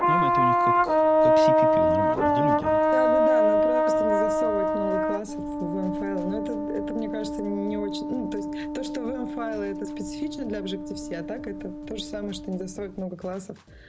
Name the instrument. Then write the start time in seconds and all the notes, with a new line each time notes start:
trombone
0.00 F4
0.87 D#4
2.19 D4
2.62 D#4
5.21 D4